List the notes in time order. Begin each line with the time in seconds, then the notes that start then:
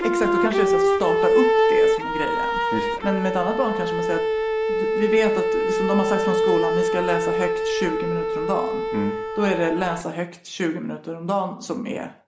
0.00 F4
0.52 G4
1.01 A4
2.00 A#4
3.00 A4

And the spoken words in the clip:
exakt. Då kanske det är här, starta upp det som är grejen. Men med ett annat barn kanske man säger att vi vet att liksom, de har sagt från skolan ni ska läsa högt 20 minuter om dagen. Mm. Då är det läsa högt 20 minuter om dagen som är